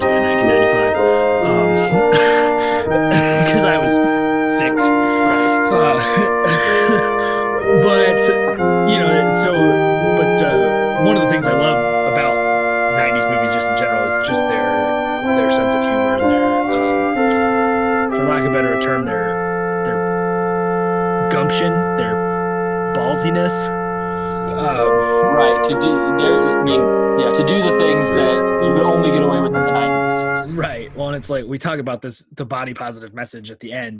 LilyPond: <<
  \new Staff \with { instrumentName = "trumpet" } { \time 4/4 \tempo 4 = 63 dis''4 f''2 g''4~ | g''4 f''4 d''2 | dis''4 f''4 g''2 | f''2. g''4~ |
g''4 f''2 e''4 | f''1~ | f''2 d''4 ais'4 | dis''2. f''4 | }
  \new Staff \with { instrumentName = "horn" } { \time 4/4 g'4 c''8 gis'8 ais'2~ | ais'1~ | ais'4 gis'4 g'8 gis'8 ais'8 c''8 | d''1 |
c''4. b'8 c''2~ | c''1~ | c''2 ais'4 f'4 | ais'4 gis'2. | }
  \new Staff \with { instrumentName = "trombone" } { \time 4/4 dis'2 d'4 dis'4~ | dis'4 f'2. | ais4 c'8 d'8 dis'2 | f'2. d'4 |
e'4 f'8 g'8 a'4 g'4 | a'1~ | a'2 f'4 cis'4~ | cis'4 c'2 cis'4 | }
  \new Staff \with { instrumentName = "tuba" } { \time 4/4 c'8 ais8 gis8 f8 ais4 dis4 | dis'4 d'4 ais4 gis4 | g4 f4 dis8 f8 g8 dis8 | ais2. b4 |
c'4 d'4 c'2 | f1~ | f2 ais4. gis8 | g4 gis8 fis8 f4 cis4 | }
>>